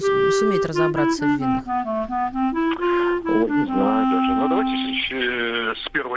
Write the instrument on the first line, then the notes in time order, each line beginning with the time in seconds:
clarinet
0.00 G4
0.72 F4
0.93 E4
1.17 D4
1.37 C4
1.65 B3
1.84 A3
2.08 B3
2.31 C4
2.52 E4
2.78 F4
3.22 E4
3.45 D4
3.66 C4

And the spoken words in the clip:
суметь разобраться в винах? Ой, не знаю даже. Ну, давайте с, э, с 1